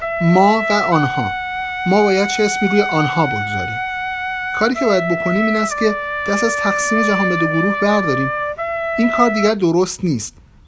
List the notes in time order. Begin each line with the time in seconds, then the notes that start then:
0.00 E5
0.92 F#5
4.74 E5
5.69 D5
8.57 E5